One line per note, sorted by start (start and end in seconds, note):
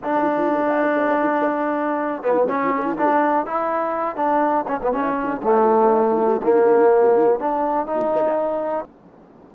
0.03 2.22 D4
2.22 2.47 B3
2.47 2.96 C#4
2.96 3.46 D4
3.46 4.16 E4
4.16 4.65 D4
4.67 4.80 C#4
4.82 4.92 B3
4.92 5.41 C#4
5.42 6.41 A3
6.43 7.39 A#3
7.39 7.86 D4
7.86 8.85 D#4